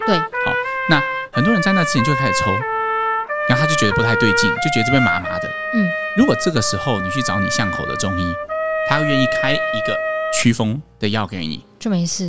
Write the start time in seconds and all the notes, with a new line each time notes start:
0.00 A4
0.33 B4
0.64 C5
1.33 D5
1.97 C5
2.60 A4
3.28 D5
3.90 A#4
4.56 F5
5.23 D#5
6.55 D5
8.48 D#5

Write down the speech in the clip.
对，好，那很多人在那之前就会开始抽，然后他就觉得不太对劲，就觉得这边麻麻的。嗯，如果这个时候你去找你巷口的中医，他会愿意开一个祛风的药给你，就没事。